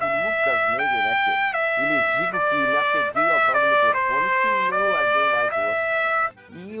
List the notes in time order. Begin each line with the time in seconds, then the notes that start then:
0.00 E5
0.78 G5
1.53 E5
2.32 D5
3.15 E5
3.53 D5
3.93 C5
4.71 D5
5.50 E5